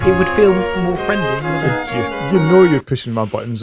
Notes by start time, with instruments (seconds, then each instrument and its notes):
0.00 double bass C#4, saxophone F4, oboe G#4, violin C#5
0.24 double bass C4
0.46 double bass A#3, oboe A#4
0.70 saxophone F#4
0.95 double bass G#3, oboe C5, violin D#5
1.16 saxophone G#4
1.39 double bass C#4, saxophone F4, oboe G#4, violin F5
1.63 double bass B3, saxophone D#4
1.86 double bass A#3, saxophone C#4, oboe C#5
2.10 double bass G#3, oboe B4
2.33 double bass F#3, oboe A#4, violin F#5